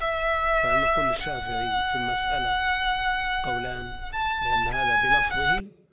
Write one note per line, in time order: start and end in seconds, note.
0.00 1.18 E5
1.20 4.12 F#5
4.12 4.71 A5
4.72 5.30 G#5
5.30 5.60 F#5